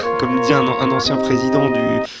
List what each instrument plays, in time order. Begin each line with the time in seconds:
0.00 tuba A#3, trombone F4, horn A#4, trumpet C#5
1.05 tuba C4, trombone D#4, horn G4, trumpet D#5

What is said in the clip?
comme le disait un, un ancien président du,